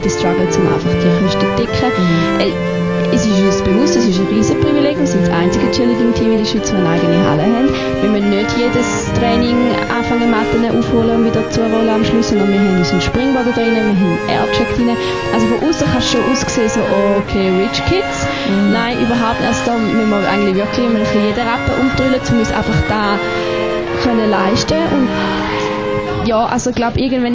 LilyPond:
<<
  \new Staff \with { instrumentName = "violin" } { \time 4/4 \tempo 4 = 73 a'4 d''4 e''4 d''4~ | d''4 c''2. | d''4 dis''4 f''4 dis''8 f''8~ | f''4 dis''2 f''4 |
g''4 gis''4 ais''4 gis''4~ | gis''4 f''4. fis''8 gis''4 | f''4 dis''4 f''4 fis''4 | f''8 dis''8 cis''4 dis''4 c''4 | }
  \new Staff \with { instrumentName = "violin" } { \time 4/4 f'8 g'8 a'8 b'8 c''2 | b'4 g'4 a'2 | g'2 ais'4. c''8 | ais'8 gis'8 g'4 gis'2 |
ais'4 c''4 cis''4 dis''8 cis''8 | c''4 cis''2 dis''4 | cis''4 c''4 cis''2 | c''4 ais'2 gis'4 | }
  \new Staff \with { instrumentName = "viola" } { \time 4/4 d'4. g'8 a'8 e'8 a'4 | g'8 f'8 e'4 f'2 | d'4 c'4 d'4 dis'4 | d'4 ais4 dis'4 cis'4~ |
cis'4 gis'4 fis'8 f'8 dis'4 | gis'1~ | gis'2. cis'8 dis'8 | f'2 dis'2 | }
  \new Staff \with { instrumentName = "cello" } { \time 4/4 d8 e8 f8 g8 a8 g8 f4 | g4 c4 f8 g8 a4 | b4 c'4 ais8 gis8 g8 gis8 | ais4 dis4 c'4 cis'4 |
ais4 gis4 ais4 c'4 | ais8 gis8 cis'2 c'4 | cis'4 gis4 cis'4 ais4 | a4 ais8 gis8 g4 gis4 | }
>>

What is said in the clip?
den Struggle, um einfach die Kosten zu decken. Äh, es ist uns bewusst, es ist ein Riesenprivileg. Wir sind das einzige Cheerleading-Team in der Schweiz, das eine eigene Halle haben. Wir müssen nicht jedes Training anfangen, Matten aufholen und wieder zurollen am Schluss, sondern wir haben unseren Springboard da drin, wir haben Aircheck drin. Also von außen kannst du schon aussehen, so, okay, Rich Kids. Nein, überhaupt nicht. Also da müssen wir eigentlich wirklich ein bisschen jeden Rappen umdrüllen, um uns einfach da können leisten und ja, also ich glaube, irgendwann